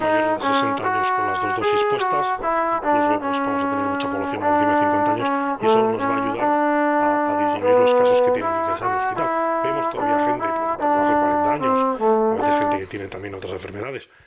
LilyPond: \new Staff \with { instrumentName = "trombone" } { \time 4/4 \tempo 4 = 150 dis'4 cis'4 fis'2 | gis'4 fis'4 e'4 d'4 | cis'2. d'4~ | d'4 cis'4 a4 cis'4 |
d'2. b4~ | b4 e'4 fis'4 e'4~ | e'4 d'4 e'4 d'4~ | d'4 c'4 a4 d'4 | }